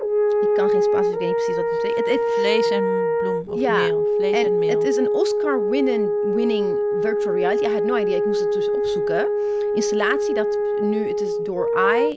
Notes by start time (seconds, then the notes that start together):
0.00 G#4
1.12 A#4
3.47 G#4
11.55 A#4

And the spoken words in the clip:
Ik kan geen Spaans, dus ik weet niet precies wat het betekent. Het, Vlees en bloem of Ja, meel. Vlees en, en meel. het is een Oscar-winning winning virtual reality. I had no idea. Ik moest het dus opzoeken. Installatie dat nu, het is door AI.